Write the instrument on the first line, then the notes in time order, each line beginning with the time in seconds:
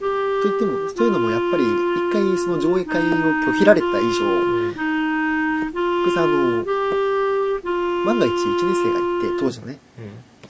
clarinet
0.00 G4
0.95 F4
2.85 D#4
3.77 F4
4.74 D#4
5.73 F4
6.64 G4
7.63 F4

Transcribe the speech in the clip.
と言ってもそういうのもやっぱり一回その上映会を拒否られた以上これさあの 万が一1年生が行って当時のねうん。